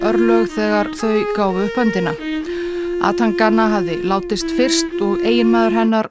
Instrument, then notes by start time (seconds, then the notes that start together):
viola
0.00 F4
0.49 D#4
0.98 G#4
1.49 A#4
2.18 D#4
2.44 F4
4.40 E4
4.91 F4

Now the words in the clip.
örlög þegar þau gáfu upp öndina. Atangana hafi látist fyrst og eiginmaður hennar